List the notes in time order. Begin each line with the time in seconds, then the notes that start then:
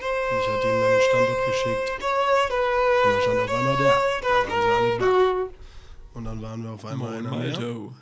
0.00 C5
2.01 C#5
2.50 B4
3.47 C#5
4.21 B4
4.49 A#4
4.99 F#4